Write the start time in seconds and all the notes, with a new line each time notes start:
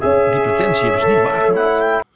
0.00 C#4 G#4 C#5 E5
1.01 A3 A4
1.52 E4 F#5
1.80 G5